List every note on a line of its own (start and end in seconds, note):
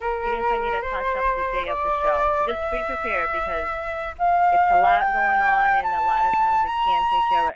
0.00 0.82 A#4
0.82 1.65 C5
1.66 2.48 D5
2.48 4.14 E5
4.18 4.98 F5
4.98 5.81 G5
5.83 6.66 A5
6.66 7.49 A#5